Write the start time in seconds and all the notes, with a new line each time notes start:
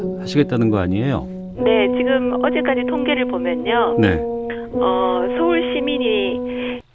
0.00 F#3
1.58 B3
3.66 A#3
4.73 B3